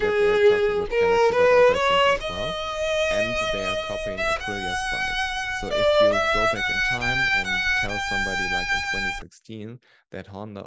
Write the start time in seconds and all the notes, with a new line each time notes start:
0.00 G#4
0.90 A#4
1.31 B4
1.74 C#5
2.20 D#5
4.16 E5
4.40 F#5
5.70 D5
6.12 E5
6.55 F#5
7.00 G5
7.44 F#5
7.89 G5